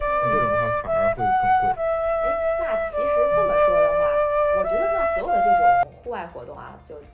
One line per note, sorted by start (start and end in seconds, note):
0.00 0.84 D5
0.86 1.15 E5
1.16 1.74 F#5
1.76 2.92 E5
2.92 4.63 D5
4.63 5.21 E5
5.26 5.83 F5